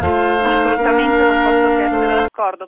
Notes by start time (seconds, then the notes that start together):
0.00 A3 F4 C5 F5
0.39 D#4
0.76 A#3 D4 A#4
1.90 A3 C5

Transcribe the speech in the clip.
Ah, assolutamente non posso che essere d'accordo.